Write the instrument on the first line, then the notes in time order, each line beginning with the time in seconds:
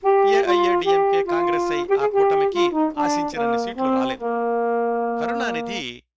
saxophone
0.02 G4
0.44 F4
0.83 G4
1.24 F4
1.88 G4
2.00 G#4
2.10 G4
2.51 F4
2.71 D#4
2.94 D4
3.32 A#3
3.75 C4
4.17 A#3